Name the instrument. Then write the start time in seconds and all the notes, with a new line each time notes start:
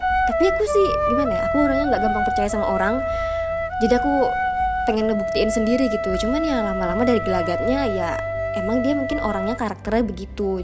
flute
0.00 F#5
0.30 E5
0.66 D5
1.24 E5
1.83 F#5
2.47 E5
3.69 F#5
4.96 E5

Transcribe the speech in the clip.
tapi aku sih gimana ya aku orangnya nggak gampang percaya sama orang. Jadi aku pengen ngebuktiin sendiri gitu. Cuman ya lama-lama dari gelagatnya ya emang dia mungkin orangnya karakternya begitu.